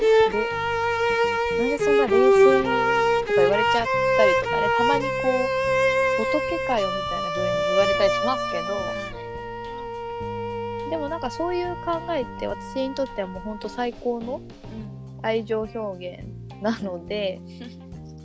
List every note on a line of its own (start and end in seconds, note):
0.00 0.29 A4
0.31 1.78 A#4
1.78 2.08 G#4
2.08 2.64 G4
2.64 3.23 A#4
3.26 3.52 G#4
3.52 3.81 A#4
3.84 4.43 C5
4.44 5.00 A#4
5.00 6.76 C5
6.78 9.12 D5
9.12 13.82 A#4